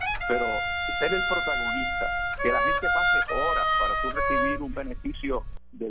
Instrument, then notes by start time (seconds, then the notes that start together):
oboe
0.00 F#5 G#5
0.20 F5
2.38 C#5
2.81 F5
3.27 D#5
4.14 C#5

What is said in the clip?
pero ser el protagonista, que la gente pase horas para tú recibir un beneficio de